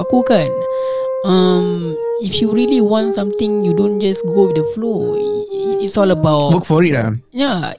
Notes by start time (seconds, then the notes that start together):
0.00 C5
1.34 G#4
1.81 A#4
2.29 G#4
2.97 G4
3.17 G#4
4.09 A#4
4.81 G#4
5.47 G4
5.95 D#4